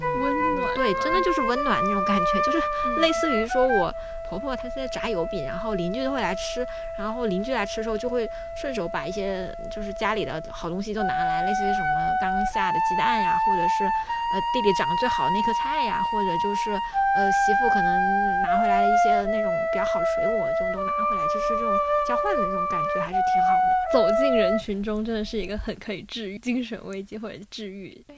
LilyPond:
\new Staff \with { instrumentName = "flute" } { \time 4/4 \tempo 4 = 78 b'4 c''4 d''2 | e''8 fis''16 g''16 e''2.~ | e''1~ | e''2~ e''16 fis''4.~ fis''16~ |
fis''16 a''2 ais''4.~ ais''16~ | ais''2 g''2 | f''4 e''2 d''4~ | d''2 fis''4 e''4 | }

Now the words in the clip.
温暖。对，真的就是温暖那种感觉，就是类似于说我婆婆她现在炸油饼，然后邻居都会来吃，然后邻居来吃的时候就会顺手把一些就是家里的好东西都拿来，类似于什么刚下的鸡蛋呀，或者是呃地里长得最好的那颗菜呀，或者就是呃媳妇可能拿回来的一些那种比较好的水果就都拿回来，就是这种交换的那种感觉还是挺好的。走进人群中真的是一个很可以治愈精神危机或者治愈。